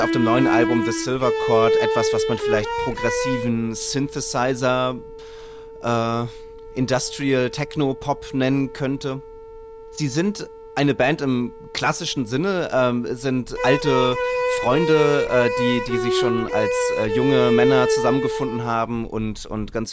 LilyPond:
\new Staff \with { instrumentName = "violin" } { \time 4/4 \tempo 4 = 102 e'2 a'2 | gis'8 ais'8 b'4 a'2~ | a'1~ | a'1~ |
a'1~ | a'2. b'8 ais'8 | b'4 ais'4 b'4 fis'4 | b'4 a'2. | }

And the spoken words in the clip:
auf dem neuen Album The Silver Chord etwas, was man vielleicht progressiven Synthesizer äh, Industrial Techno Pop nennen könnte. Sie sind eine Band im klassischen Sinne ähm, sind alte Freunde, äh, die die sich schon als äh, junge Männer zusammengefunden haben und und ganz